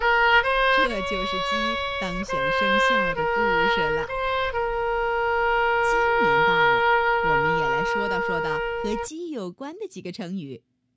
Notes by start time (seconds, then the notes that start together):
0.00 A#4
0.43 C5
0.89 C#5
2.28 C5
3.15 A#4
4.08 C5
4.53 A#4